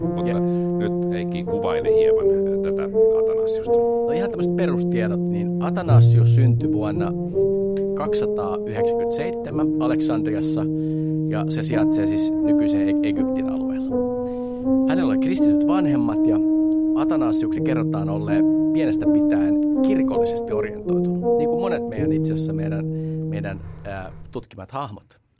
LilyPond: \new Staff \with { instrumentName = "tuba" } { \time 4/4 \tempo 4 = 82 f2 ais8 a8 g4 | a4 ais4 f2 | ais,4 dis8 f8 g4 gis4 | ais4 dis2. |
dis'4 d'4 c'4 b4 | c'4 d'4 dis'2 | dis4 dis'4 d'4 c'8 ais8 | gis8 f8 ais4 dis2 | }